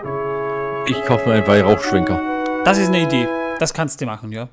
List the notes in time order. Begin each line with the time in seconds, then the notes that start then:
0.00 C#3 E4 G#4 C#5
0.90 C#4 G#4 C#5 E5
1.82 D#4 F#4 F#5
2.25 B4
2.70 E4 G#5